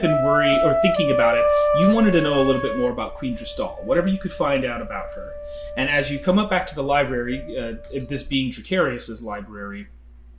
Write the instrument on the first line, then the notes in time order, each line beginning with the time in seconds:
flute
0.00 E5
0.96 D5
1.94 C#5
2.92 D5